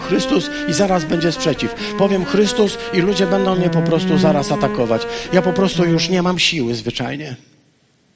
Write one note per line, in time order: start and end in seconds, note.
0.00 0.41 C4
0.41 0.85 D4
0.89 1.11 D#4
1.12 1.34 D4
1.34 1.55 C4
1.55 1.77 A#3
1.77 2.21 G#3
2.22 2.43 C#4
2.43 2.65 B3
2.68 3.08 A#3
3.08 3.52 B3
3.53 3.95 E3
3.95 4.37 F#3
4.37 4.80 G#3
4.80 5.24 A#3
5.27 5.71 B3
5.73 6.17 E3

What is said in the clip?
Chrystus i zaraz będzie sprzeciw. Powiem Chrystus i ludzie będą mnie po prostu zaraz atakować. Ja po prostu już nie mam siły zwyczajnie.